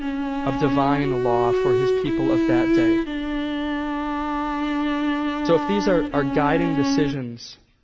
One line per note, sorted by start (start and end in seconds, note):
0.00 1.02 C#4
1.02 2.04 F#4
2.07 3.06 E4
3.06 6.11 D4
6.11 7.12 C#4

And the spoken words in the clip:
of divine law for his people of that day. So if these are, are guiding decisions,